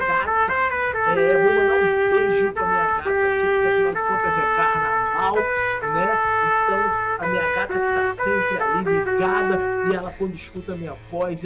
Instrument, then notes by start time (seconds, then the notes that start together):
trumpet
0.00 C5
0.26 A4
0.48 C5
0.70 B4
0.93 A4
1.16 G4
2.55 A4
3.05 G4
3.94 A4
5.35 B4
5.82 A4
7.22 B4
7.69 F#4
8.18 B4
8.59 A4
8.85 G4
9.05 F#4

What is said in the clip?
gata. É, vou mandar um beijo para minha gata aqui, porque afinal de contas é carnaval, né? Então a minha gata que tá sempre ali ligada e ela quando escuta a minha voz